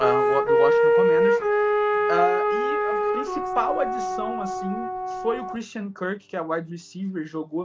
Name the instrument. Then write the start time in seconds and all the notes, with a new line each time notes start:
trombone
0.00 G#4
0.47 A#4
1.40 G#4
3.26 F#4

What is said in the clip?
do Washington Commanders, Uh, e a principal adição, assim, foi o Christian Kirk, que é wide receiver, jogou